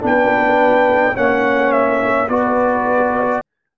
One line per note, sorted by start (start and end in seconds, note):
0.00 1.15 B3
0.00 1.13 D4
0.00 1.14 B4
0.00 1.16 G5
1.14 2.28 A#3
1.14 2.28 C#4
1.14 2.27 C#5
1.14 1.72 F#5
1.72 2.28 E5
2.28 3.41 B3
2.28 3.41 F#4
2.28 3.41 B4
2.28 3.41 D5